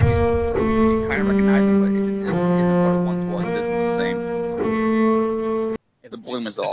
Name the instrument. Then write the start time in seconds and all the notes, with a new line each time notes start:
double bass
0.00 A#3
0.58 A3
1.13 G3
2.31 F3
3.43 A#3
4.62 A3